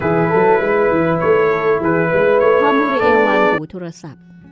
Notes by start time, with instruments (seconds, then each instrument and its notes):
0.00 tuba E3, trombone E4, horn G#4, trumpet B4
0.29 tuba F#3, horn A4
0.58 tuba G#3, horn B4
0.90 tuba E3
1.19 tuba A3, trumpet C#5
1.49 horn A4
1.80 tuba E3, horn G#4, trumpet B4
2.07 tuba G#3, horn B4
2.39 tuba A3, trumpet C#5
2.71 horn A4
2.99 tuba B3, trombone D4, trumpet D5
3.28 horn G#4